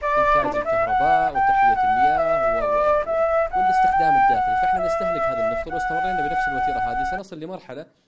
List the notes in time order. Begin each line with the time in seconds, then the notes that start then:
0.01 D5
0.43 D4
0.52 D5
0.64 E5
0.87 F#5
1.33 G5
1.75 F#5
2.17 E5
2.60 D5
3.05 E5
3.51 F#5
3.91 G5
4.34 F#5
4.77 E5
5.68 F#5